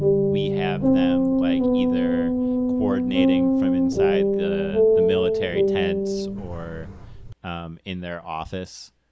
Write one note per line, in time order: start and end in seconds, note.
0.00 0.79 G3
0.81 1.58 C4
1.58 3.13 B3
3.13 3.92 C4
3.95 4.73 G3
4.73 5.52 A3
5.54 6.33 G3